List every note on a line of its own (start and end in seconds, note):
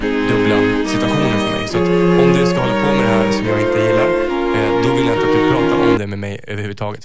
0.00 0.82 G#3
0.00 0.84 C4
0.00 1.69 D#4
0.00 0.85 G#4
0.82 1.68 G3
0.82 1.69 A#3
0.82 1.71 D#5
1.70 2.58 F3
1.70 2.56 F4
1.70 2.55 G#4
1.70 3.44 C#5
2.55 3.44 G3
2.55 4.28 D#4
2.55 3.40 A#4
3.44 4.27 A3
3.44 5.15 F4
3.44 4.28 C5
4.27 5.13 A#3
4.27 5.13 C#4
4.27 5.97 A#4
5.13 5.97 D#3
5.13 5.56 D#4
5.13 5.56 F#4
5.56 5.97 C#4
5.56 5.97 F4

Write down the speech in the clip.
dubbla situationen för mig. Så att om du ska hålla på med det här som jag inte gillar, eh, då vill jag inte att du pratar om det med mig överhuvudtaget.